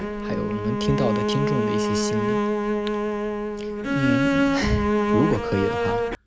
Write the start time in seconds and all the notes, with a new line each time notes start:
0.00 G#3
3.84 C#4
4.60 G#3
5.34 A#3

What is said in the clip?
还有能听到的听众的一些心里。嗯，如果可以的话，